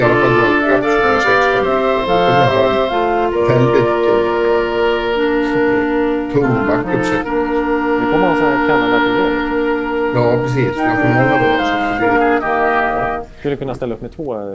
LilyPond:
<<
  \new Staff \with { instrumentName = "flute" } { \time 4/4 \tempo 4 = 145 d''4. e''8 f''2 | e''4 f''4 e''4 f''4 | d''1~ | d''8 f''2.~ f''8~ |
f''1~ | f''1~ | f''2 g''2 | f''2 dis''2 | }
  \new Staff \with { instrumentName = "oboe" } { \time 4/4 a'2 d''2 | c''1 | ais'1~ | ais'2.~ ais'8 f'8~ |
f'8 a'4 ais'2~ ais'8~ | ais'1~ | ais'2. c''4~ | c''4 ais'8 gis'8 g'2 | }
  \new Staff \with { instrumentName = "clarinet" } { \time 4/4 f'4. g'8 a'4 g'4~ | g'4 a'4 g'4 f'4~ | f'1~ | f'8 d'2. c'8 |
d'8 dis'4 d'2~ d'8~ | d'1~ | d'2 dis'2~ | dis'4 d'4 ais2 | }
  \new Staff \with { instrumentName = "bassoon" } { \time 4/4 d4 d'4. c'8 b4 | c'4 f4 c'4 a4 | ais1~ | ais2.~ ais8 a8~ |
a8 f4 ais2~ ais8~ | ais1~ | ais2 dis'8 d'8 c'8 ais8 | gis4 ais4 dis2 | }
>>